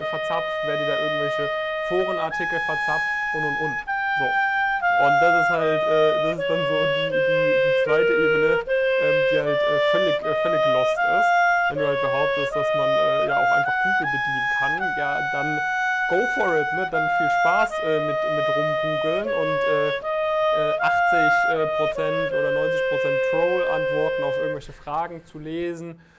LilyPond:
\new Staff \with { instrumentName = "clarinet" } { \time 4/4 \tempo 4 = 78 dis''2. gis''4~ | gis''4 g''4~ g''16 f''4 dis''8.~ | dis''16 cis''4 c''4 ais'4 c''8.~ | c''16 d''4 dis''4 f''4 cis''8.~ |
cis''16 dis''4 f''8 fis''8 gis''4 fis''8.~ | fis''2 f''4 dis''4~ | dis''4 cis''4 dis''4 f''4 | dis''8 cis''8 c''2. | }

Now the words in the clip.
äh, verzapft, wer dir da irgendwelche Forenartikel verzapft und und und. So. Und das ist halt, äh, das ist dann so die, die, die zweite Ebene, ähm, die halt äh, völlig, äh, völlig lost ist. Wenn du halt behauptest, dass man äh, ja auch einfach Google bedienen kann, ja, dann go for it, ne? dann viel Spaß äh, mit, mit rumgoogeln und 80% äh, oder 90% Troll-Antworten auf irgendwelche Fragen zu lesen